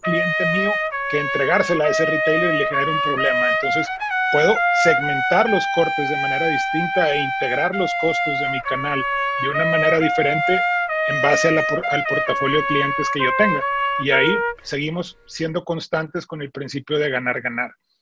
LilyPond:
\new Staff \with { instrumentName = "trumpet" } { \time 4/4 \tempo 4 = 132 dis''2 cis''2 | dis''2 cis''4 dis''4 | f''8 fis''16 gis''16 fis''4 f''4 fis''4 | g''1~ |
g''4 f''2 cis''4~ | cis''4 dis''4 f''2 | dis''2 f''8 dis''8 cis''4~ | cis''4 c''4 cis''4 ais'4 | }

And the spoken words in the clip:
cliente mío que entregársela a ese retailer y le genere un problema. Entonces, puedo segmentar los cortes de manera distinta e integrar los costos de mi canal de una manera diferente en base al portafolio de clientes que yo tenga. Y ahí seguimos siendo constantes con el principio de ganar-ganar.